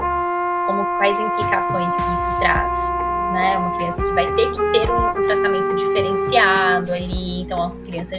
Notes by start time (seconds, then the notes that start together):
0.00 F4
3.98 G4
4.57 G#4
4.86 F4
5.15 G4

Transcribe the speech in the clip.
como quais implicações que isso traz, né? Uma criança que vai ter que ter um, um, tratamento diferenciado ali, então a criança